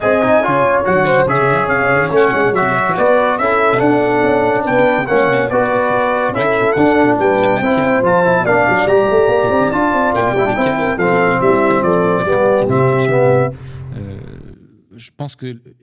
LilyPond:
<<
  \new Staff \with { instrumentName = "trumpet" } { \time 4/4 \tempo 4 = 142 gis''2 fis''4 e''4 | f''4 fis''4 e''4 d''4 | e''4 fis''2 g''4 | fis''4 d''2 e''4 |
fis''4 g''2 a''4 | f''4 ais''2 a''4 | g''2 f''4 e''4 | d''2 e''2 | }
  \new Staff \with { instrumentName = "horn" } { \time 4/4 dis''4 cis''4. c''8 cis''4~ | cis''2. b'4 | a'2. b'4 | cis''4 b'2 a'4~ |
a'4 b'4 c''2 | d''1~ | d''4 c''8 ais'8 a'4 e'4 | a'4 g'2. | }
  \new Staff \with { instrumentName = "trombone" } { \time 4/4 gis'8 dis'8 f'4 fis'4 gis'4~ | gis'4 cis'4 fis'2 | e'4 d'2. | cis'4 fis'2 e'4 |
d'2 e'4 f'8 e'8 | d'4 g'2 f'4~ | f'8 e'16 d'16 e'4 c'2~ | c'4 b4 c'4 b4 | }
  \new Staff \with { instrumentName = "tuba" } { \time 4/4 c'4 cis'4 fis4 cis4 | cis'4 a8 gis8 fis4 b4 | cis'4 d'4 cis'4 b4 | ais4 b2 cis'4 |
d'4 g4 c'4 f4 | ais8 fis8 g8 a8 ais8 c'8 d'8 c'8 | ais8 g8 c'4 f4 g4 | f4 g4 c2 | }
>>